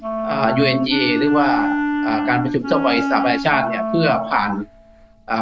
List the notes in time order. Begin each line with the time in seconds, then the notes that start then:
0.00 A3
0.88 D4
2.60 C#4
3.48 A3